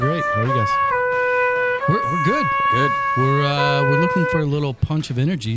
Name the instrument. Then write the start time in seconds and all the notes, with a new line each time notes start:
trumpet
0.00 D5
0.47 C#5
0.91 B4
1.79 C#5
3.57 B4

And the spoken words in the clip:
great. How are you guys? We're, we're good. Good. We're uh, we're looking for a little punch of energy